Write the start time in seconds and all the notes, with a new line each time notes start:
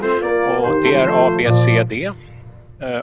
0.00 A3 C4 F4 C5
0.21 A#3 D5
0.63 D#3 G4 C5
0.82 A3
0.93 G3
1.01 F3 A3 F4
1.44 A#2 F3 D5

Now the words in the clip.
och det är A, B, C, D. Eh,